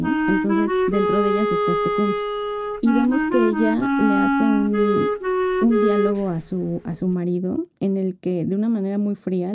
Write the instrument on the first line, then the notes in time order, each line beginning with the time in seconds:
clarinet
0.00 D#4
0.46 E4
0.66 F#4
0.90 G#4
2.82 C#4
3.08 D#4
3.29 F4
3.51 D#4
3.77 C#4
4.69 G#4
5.20 F#4
5.66 G#4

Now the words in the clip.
¿no? Entonces, dentro de ellas está este Kunz. Y vemos que ella le hace un, un diálogo a su, a su marido en el que de una manera muy fría